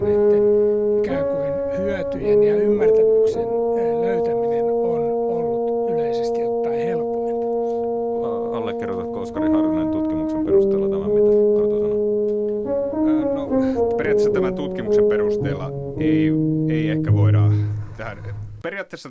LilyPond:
\new Staff \with { instrumentName = "tuba" } { \time 4/4 \tempo 4 = 109 gis2 cis'2 | gis4 a4 ais2~ | ais1~ | ais1~ |
ais4 dis'2 g4 | gis2. cis'8 dis'8 | cis'8 c'8 ais8 gis8 fis4 gis4 | cis4 dis2 gis,4 | }